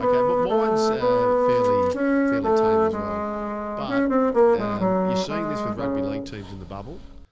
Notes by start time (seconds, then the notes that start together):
0.00 B3
0.48 A3
0.99 B3
1.93 C#4
2.43 A3
2.91 G#3
3.87 C#4
4.08 C4
4.33 A#3
4.57 G#3
4.79 F#3
5.28 G#3
5.76 C#3